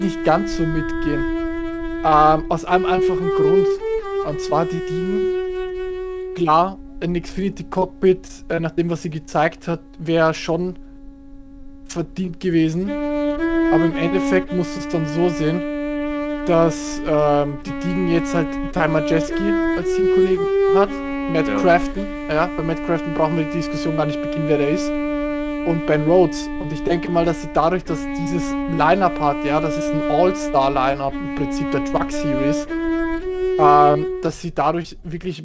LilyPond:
\new Staff \with { instrumentName = "viola" } { \time 4/4 \tempo 4 = 56 e'2~ e'8 fis'8 g'8 a'16 g'16 | fis'2 cis'2~ | cis'1 | d'8 e'8 cis'8 d'2~ d'8~ |
d'8 cis'4 d'8 e'8 fis'8 g'8 cis'8~ | cis'8 d'2.~ d'8~ | d'2 cis'4 d'4~ | d'4 cis'4 d'8 e'8 fis'4 | }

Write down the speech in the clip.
nicht ganz so mitgehen. Ähm, aus einem einfachen Grund. Und zwar die Dinge, klar, ein Xfinity Cockpit, äh, nach dem, was sie gezeigt hat, wäre schon verdient gewesen. Aber im Endeffekt musst du es dann so sehen, dass ähm, die Diegen jetzt halt Timer Jeski als Teamkollegen hat. Matt ja. Crafton, ja, bei Matt Crafton brauchen wir die Diskussion gar nicht beginnen, wer der ist. Und Ben Rhodes. Und ich denke mal, dass sie dadurch, dass dieses Line-Up hat, ja, das ist ein All-Star-Line-Up im Prinzip der Truck Series, ähm, dass sie dadurch wirklich